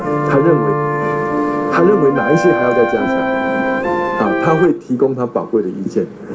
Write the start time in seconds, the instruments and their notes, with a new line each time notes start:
0.00 tuba D3, trombone F4, horn A4, trumpet D5
1.29 tuba D4
1.70 tuba C4
2.09 tuba B3, trumpet G5
2.16 horn D5
2.97 tuba C4, trombone E4, horn C5
3.83 tuba F4, trombone F4, trumpet A5
4.23 tuba E4, trombone G4, trumpet G5